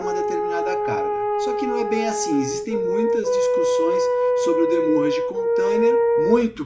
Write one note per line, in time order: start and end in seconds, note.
0.00 2.68 G#4
2.69 3.23 A#4
3.23 5.34 B4
5.34 6.41 A#4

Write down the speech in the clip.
uma determinada carga. Só que não é bem assim, existem muitas discussões sobre o demurras de container, muito